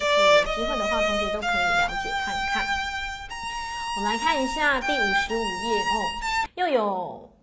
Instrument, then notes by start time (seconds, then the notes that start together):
violin
0.00 D5
0.45 D#5
1.42 F5
1.88 G5
3.29 A#5
4.81 G5
5.28 A#5
6.21 A5